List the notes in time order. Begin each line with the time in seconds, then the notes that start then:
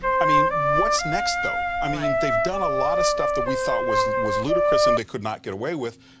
0.02 C5
0.50 D5
0.98 F5
2.00 E5
2.50 D5
3.45 C5
4.47 D5